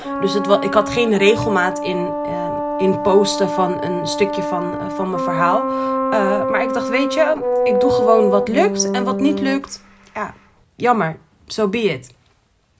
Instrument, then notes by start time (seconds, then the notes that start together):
trombone
0.00 C#4
1.14 D4
5.09 C4
7.37 B3
8.48 G3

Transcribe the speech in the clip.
Dus het, ik had geen regelmaat in, in posten van een stukje van, van mijn verhaal. maar ik dacht, weet je, ik doe gewoon wat lukt. En wat niet lukt, ja, jammer, so be it.